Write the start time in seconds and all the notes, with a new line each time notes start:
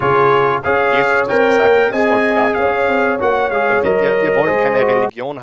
0.00 C#3 F4 G#4 C#5
0.63 C#4 G#4 C#5 F5
1.28 C4 A#4 G5
1.61 A#3
1.90 C4 G#4 D#5 G#5
2.53 C#4 C#5 F5
2.87 C4
3.19 A#3 F#4 F#5
3.50 G#3 G#4 F5
3.83 F#3 A#4 D#5
4.44 G#3 G#4 C5
4.80 F#4